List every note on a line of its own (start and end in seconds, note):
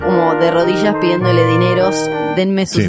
0.00 0.60 A#3
0.00 0.59 D4
0.00 0.59 F4
0.00 0.90 A#4
0.59 1.19 D#3
0.59 1.19 D#4
0.59 0.89 G4
0.90 1.20 A4
0.90 1.20 C5
1.19 1.77 A#2
1.19 1.80 F4
1.19 2.39 A#4
1.19 1.80 D5
1.77 2.37 D#3
1.77 2.10 D#4
1.77 2.39 G5
2.10 2.39 D4